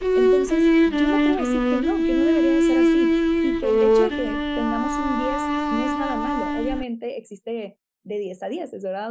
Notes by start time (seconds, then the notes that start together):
0.01 F#4
0.49 E4
0.91 D4
1.37 B3
1.82 E4
3.63 A3
4.10 D4